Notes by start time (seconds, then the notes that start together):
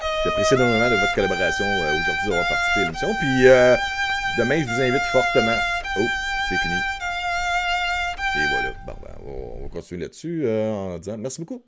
0.00 D#5
0.57 F5
1.18 G5
2.30 F5
2.94 G5
4.66 F5
5.84 G5
7.00 F5
8.17 G5